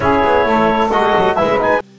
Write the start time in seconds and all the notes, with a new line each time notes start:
0.00 C#4 E4 G#4 C#5
0.23 B3
0.45 A3 A4
0.90 G#3 F#4 D#5
1.16 F#3
1.35 G#3 E4 B4 E5
1.59 D#4 G#5